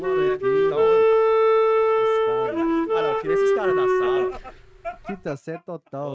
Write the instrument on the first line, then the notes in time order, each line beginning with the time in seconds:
clarinet
0.00 F#4
0.40 G4
0.73 A4
2.51 E4
2.86 A4
3.24 G4
3.59 F#4